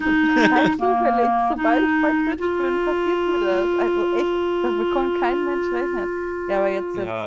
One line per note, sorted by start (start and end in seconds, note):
0.00 0.77 D#4
0.78 1.55 A#3
1.55 2.34 D#4
2.38 7.11 F4